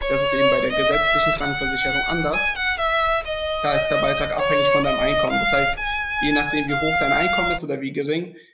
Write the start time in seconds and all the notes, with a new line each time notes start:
0.01 C#5
0.70 D#5
0.91 E5
1.40 F#5
2.33 G#5
2.55 F#5
2.77 E5
3.24 D#5
4.38 C#5
4.83 D#5
5.29 F5
5.76 G#5
6.68 F5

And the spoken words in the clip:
Das ist eben bei der gesetzlichen Krankenversicherung anders. Da ist der Beitrag abhängig von deinem Einkommen. Das heißt, je nachdem, wie hoch dein Einkommen ist oder wie gering,